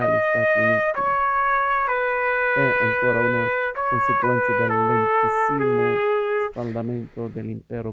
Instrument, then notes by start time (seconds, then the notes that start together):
trumpet
0.00 D#5
0.95 C#5
1.87 B4
3.75 C#5
4.22 B4
4.69 A4
5.59 G#4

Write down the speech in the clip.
agli Stati Uniti, è ancora una conseguenza del lentissimo sfaldamento dell'impero